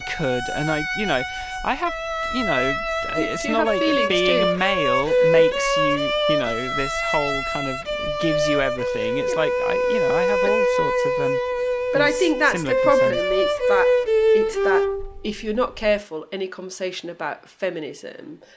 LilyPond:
\new Staff \with { instrumentName = "violin" } { \time 4/4 \tempo 4 = 128 fis''1 | e''2.~ e''8. cis''16~ | cis''8. d''4 cis''4 b'4 cis''16~ | cis''8. d''4 e''2~ e''16~ |
e''8. d''2 b'4~ b'16~ | b'1~ | b'2. c''4 | d''4 b'4 a'4 g'4 | }